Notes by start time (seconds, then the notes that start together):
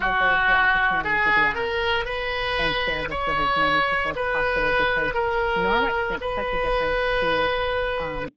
0.00 F#4
1.03 G#4
1.55 A#4
2.05 B4
3.10 C#5
4.15 B4
5.14 A#4
6.20 B4